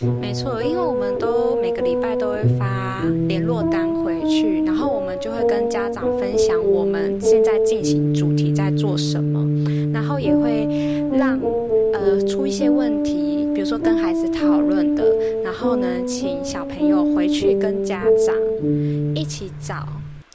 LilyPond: \new Staff \with { instrumentName = "tuba" } { \time 4/4 \tempo 4 = 100 b,4 b4 ais4 b4 | b,4 e4 e'4 dis'4 | cis'4 ais4 b8 a8 g4 | a4 d2.~ |
d4 d'4. c'8 ais8 a8 | g4 d'2 e'4 | d'4 a4 b4 cis'4 | d'4 g4 a4 d4 | }